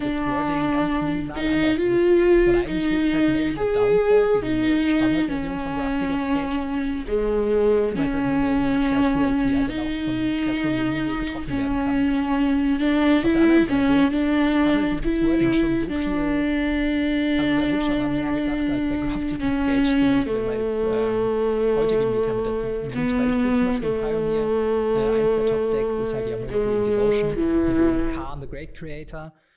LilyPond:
\new Staff \with { instrumentName = "viola" } { \time 4/4 \tempo 4 = 68 d'4. dis'8 f'4 dis'4 | gis'4 dis'4 cis'2 | gis4 cis'2 dis'4~ | dis'4 cis'4. d'8 e'8 cis'8 |
d'4 e'4 d'2~ | d'2 cis'4 a4~ | a2 b4 a4~ | a2 gis4 e4 | }